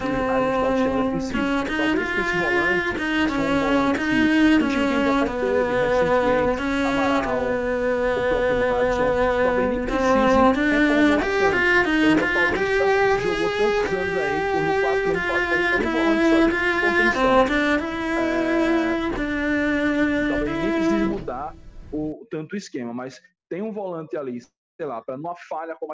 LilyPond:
\new Staff \with { instrumentName = "cello" } { \time 4/4 \tempo 4 = 91 c'2 cis'8 dis'8 f'4~ | f'8 dis'8 cis'4 dis'4 cis'4 | b2 cis'4 b4~ | b2. c'4 |
d'4 g'8 f'8 dis'8 f'8 g'4 | gis'4 g'2 f'4 | e'4 f'4 c'8 d'8 e'4~ | e'4 d'2 e'4 | }